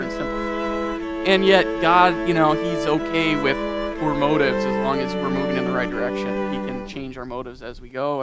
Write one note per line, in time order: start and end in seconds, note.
0.00 0.96 G#3
0.00 4.92 E4
0.00 1.00 B4
0.00 0.98 E5
0.96 2.93 A3
0.96 2.97 A4
0.96 2.48 C#5
2.48 2.97 D5
2.97 3.92 G#3
2.97 3.95 B4
2.97 3.45 E5
3.45 3.94 D5
3.92 4.41 A3
3.92 5.92 A4
3.92 4.93 C5
4.44 4.93 G3
4.93 5.91 F#3
4.93 6.91 D4
4.93 5.91 D5
5.92 6.91 G3
5.92 6.90 G4
5.92 6.90 B4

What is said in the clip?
and simple. And yet, God, you know, He's okay with poor motives as long as we're moving in the right direction. He can change our motives as we go.